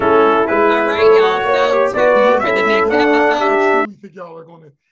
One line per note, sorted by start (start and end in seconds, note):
0.00 0.47 A3
0.00 0.47 C#4
0.00 0.95 E4
0.00 0.47 A4
0.47 0.97 G#3
0.47 1.20 E4
0.47 0.95 B4
0.96 1.44 A3
0.96 1.44 A4
0.96 1.93 C#5
1.21 1.70 F#4
1.44 1.92 A#3
1.44 1.93 C#5
1.71 1.95 G4
1.93 2.42 B3
1.93 2.44 F#4
1.93 2.43 B4
1.93 2.39 D5
2.39 2.90 C#4
2.39 2.91 E4
2.39 3.38 A4
2.39 2.87 E5
2.89 3.85 D4
2.89 3.37 F#5
3.38 3.85 G4
3.38 3.85 E5